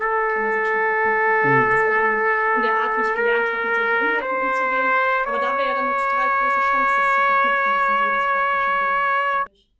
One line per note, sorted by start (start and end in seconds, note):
0.00 3.15 A4
3.15 4.21 A#4
4.21 5.25 C5
5.25 9.46 C#5